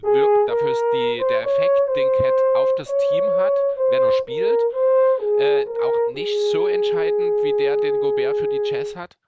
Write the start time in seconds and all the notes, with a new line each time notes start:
0.03 G#4
0.48 A#4
1.18 C5
1.43 C#5
1.87 C5
2.86 C#5
3.76 C5
4.27 A#4
4.72 C5
5.18 G#4
5.66 A#4
6.15 G#4